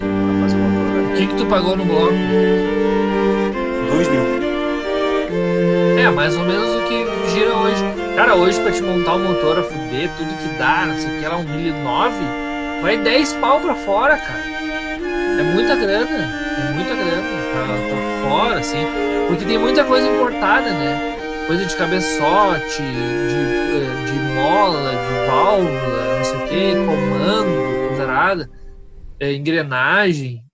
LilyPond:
<<
  \new Staff \with { instrumentName = "violin" } { \time 4/4 \tempo 4 = 68 g'2 a'4 ais'4 | c''4 d''4 c''4 d''4 | dis''4 f''4 d''4 g''4~ | g''4 f''2. |
g''4 gis''4 g''2 | f''2 dis''4 f''4 | g''2 gis''4 g''4 | f''4 dis''4 d''8 c''4. | }
  \new Staff \with { instrumentName = "violin" } { \time 4/4 d'2 a'4. g'8 | f'4. g'8 a'4 ais'4~ | ais'4 c''4 ais'2~ | ais'1~ |
ais'2. c''4~ | c''4 ais'8 gis'8 g'8 dis'8 ais'4~ | ais'2.~ ais'8 c''8 | d''4 c''4 b'4 g'4 | }
  \new Staff \with { instrumentName = "viola" } { \time 4/4 ais2 d'2 | c'4 d'8 dis'8 f'2 | g'4 f'2 dis'4~ | dis'4 d'2. |
dis'4 f'4 dis'2~ | dis'4 d'4 dis'8 gis'8 d'4 | dis'2 f'4 g'4~ | g'2 f'8 dis'4. | }
  \new Staff \with { instrumentName = "cello" } { \time 4/4 g,4 g4 fis4 g4 | a4 ais4 f4 ais4 | a8 g8 a4 ais4 dis4~ | dis4 ais2. |
dis'4 d'4 dis'8 d'8 c'8 ais8 | gis4 ais4 c'4 ais4 | dis'2 d'4 dis'4 | b4 c'4 g4 c4 | }
>>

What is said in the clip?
para fazer o motor da O que que tu pagou no bloco? Dois mil. É, mais ou menos o que gira hoje. Cara, hoje para te montar o motor a fuder, tudo que dá, não sei o que, era um 1009, vai 10 pau para fora, cara. É muita grana, é muita grana. Tá, tá fora, assim. Porque tem muita coisa importada, né? Coisa de cabeçote, de, eh, de mola, de válvula, não sei o que, comando, coisa arada, é, engrenagem.